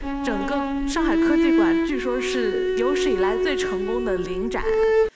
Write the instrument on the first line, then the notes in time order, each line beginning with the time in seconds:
viola
0.02 C#4
0.95 E4
1.89 F#4
4.62 A4